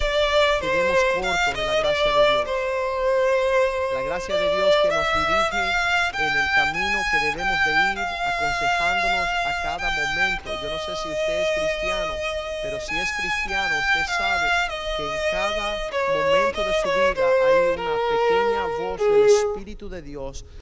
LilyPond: \new Staff \with { instrumentName = "violin" } { \time 4/4 \tempo 4 = 98 d''4 c''4 f''8 dis''8 d''4 | c''2. d''4 | e''4 f''4 g''4 gis''4 | g''4 f''2. |
g''4 dis''2.~ | dis''4 gis''4 g''4 f''4 | dis''2 cis''4 dis''8 cis''8 | c''4 ais'2 gis'4 | }